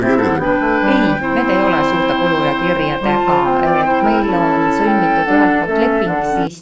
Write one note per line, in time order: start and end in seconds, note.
0.00 0.37 C4
0.00 0.40 E4
0.00 0.17 G4
0.00 0.20 E5
0.17 0.37 A4
0.17 0.39 F#5
0.37 0.58 B3
0.37 1.19 D4
0.37 1.21 B4
0.37 3.03 G5
0.60 0.80 A3
0.81 1.19 G3
1.19 3.00 C4
1.19 3.02 E4
1.19 3.64 C5
3.00 3.20 G3
3.00 3.83 F4
3.00 3.44 A5
3.25 3.43 F3
3.43 4.24 C4
3.43 4.25 G5
3.65 3.85 D5
3.85 5.25 E4
3.85 4.02 C5
4.02 4.22 A#4
4.22 5.25 C#4
4.22 6.45 A4
4.22 4.85 A5
4.85 5.24 G5
5.24 5.66 D4
5.24 5.65 F#5
5.66 6.05 A3
5.66 6.02 C#4
5.66 6.07 E5
6.02 6.46 D3
6.02 6.23 D4
6.02 6.47 F#5
6.30 6.47 C#4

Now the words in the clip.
ja kirjadega? ei, need ei ole suurte kulu ja kirjadega, et meil on sõlmitud ühelt poolt leping siis